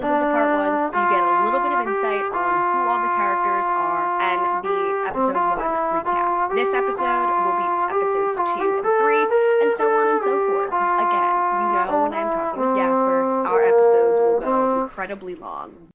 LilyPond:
\new Staff \with { instrumentName = "trombone" } { \time 4/4 \tempo 4 = 129 d'2 f'2 | g'4 f'2.~ | f'2 g'4 c'8 f'8 | e'4 f'4 g'4 f'4~ |
f'4 g'4 f'8 g'8 a'4 | ais'4 a'4 g'4 f'4~ | f'4. d'8 e'4 c'4~ | c'4 ais2 c'4 | }